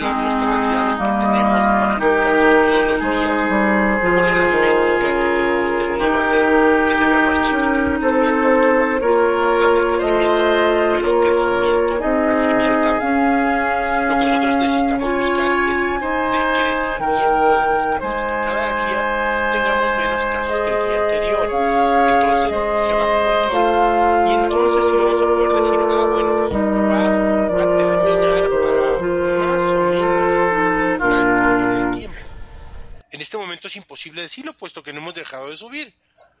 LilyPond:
<<
  \new Staff \with { instrumentName = "flute" } { \time 4/4 \tempo 4 = 60 gis'4 dis''4 ais'4 c''4~ | c''4 ais'2. | c''4 cis''4 dis''4 cis''4 | dis''4 f''2 gis''4~ |
gis''4 g''4 gis''2~ | gis''8 dis''4 f''4 dis''4 f''8~ | f''8 d''2 dis''4 d''8~ | d''8 c''2~ c''8 ais'4 | }
  \new Staff \with { instrumentName = "oboe" } { \time 4/4 dis'4. f'8 g'4 gis'4~ | gis'2 g'2 | a'4 ais'4 c''4 ais'4 | gis'2. cis''4 |
c''4 ais'4 c''2~ | c''4. cis''4 c''4.~ | c''8 ais'2.~ ais'8~ | ais'2 a'4 f'4 | }
  \new Staff \with { instrumentName = "clarinet" } { \time 4/4 c'4 ais4 dis'2 | f'2 dis'2~ | dis'4 f'2. | dis'4 cis'2 f'4 |
dis'1~ | dis'8 gis'2. f'8~ | f'2~ f'8 dis'4 f'8 | g'4 f'4. dis'8 d'4 | }
  \new Staff \with { instrumentName = "bassoon" } { \time 4/4 gis4 g4 dis4 gis8 g8 | f8 dis8 cis4 dis4 dis'8 cis'8 | c'4 ais4 a4 ais4 | c'4 cis'2. |
dis'4 dis4 gis2~ | gis4. cis'4 gis4 a8~ | a8 ais4 a4 g4 f8~ | f8 dis8 f2 ais,4 | }
>>